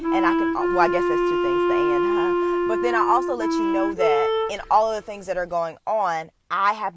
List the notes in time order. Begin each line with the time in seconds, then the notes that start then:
0.00 E4
0.57 F4
3.37 E4
3.96 A4